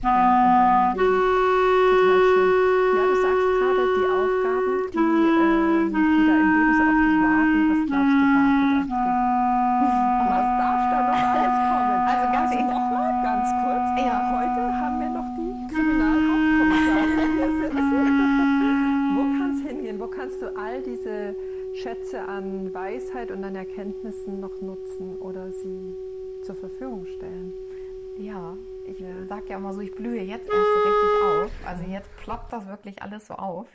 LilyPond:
\new Staff \with { instrumentName = "clarinet" } { \time 4/4 \tempo 4 = 61 b4 fis'2.~ | fis'4 e'4 dis'2 | cis'4 b2.~ | b1 |
dis'2 cis'2 | fis'1~ | fis'1~ | fis'2. gis'4 | }